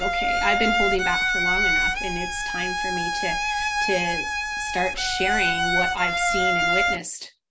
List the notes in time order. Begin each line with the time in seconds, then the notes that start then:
0.00 F5
0.98 F#5
1.95 G#5
4.96 F#5
5.96 F5